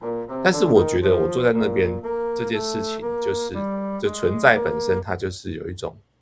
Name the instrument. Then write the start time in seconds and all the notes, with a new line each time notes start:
bassoon
0.01 A#2
0.28 C3
0.51 D3
0.73 D#3
1.01 F3
1.53 A#2
2.02 A#3
2.52 A3
3.00 A#3
3.53 G3
4.03 G#3
4.54 A#3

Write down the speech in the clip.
但是我觉得我坐在那边这件事情就是。就存在本身，它就是有一种